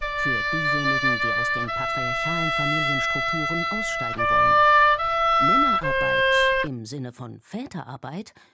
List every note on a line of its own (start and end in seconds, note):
0.01 1.67 D5
1.67 4.17 E5
4.17 4.98 D5
4.98 5.81 E5
5.83 6.66 C5